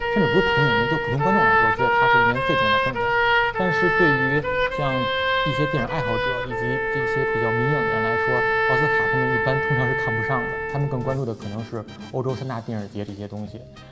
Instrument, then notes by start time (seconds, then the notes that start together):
oboe
0.00 A#4
1.18 A4
1.77 A#4
2.34 C5
2.94 A#4
3.53 A4
4.43 B4
4.70 C5
5.88 B4
6.49 A4